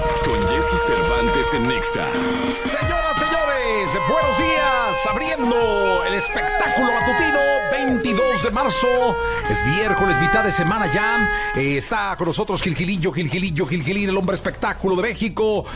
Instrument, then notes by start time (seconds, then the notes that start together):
oboe
0.00 A#4
2.68 D#5
3.60 C5
5.37 A#4
6.28 G#4
8.05 C#5
8.55 C5
8.99 A#4
9.42 G#4
9.85 G4
10.76 G#4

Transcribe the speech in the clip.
con Jesse Cervantes en Nexa. Señoras, señores, buenos días. Abriendo el espectáculo matutino 22 de marzo. Es miércoles, mitad de semana ya. Eh, está con nosotros Gilgilillo, Gilgilillo, Gilgilín, el hombre espectáculo de México.